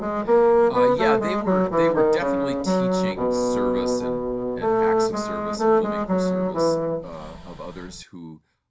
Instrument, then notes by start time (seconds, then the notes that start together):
bassoon
0.00 G#3
0.26 A#3
0.72 B3
0.98 A3
1.19 G#3
1.45 F#3
1.70 E3
1.94 D#3
2.19 C#3
2.65 F#3
3.15 B2
4.60 A3
5.12 G#3
5.58 A3
5.82 G#3
6.07 F#3
6.53 E3